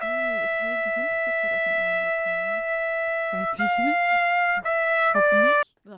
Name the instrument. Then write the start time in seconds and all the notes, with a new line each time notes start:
trumpet
0.00 E5
3.58 F5
4.64 E5
5.14 D5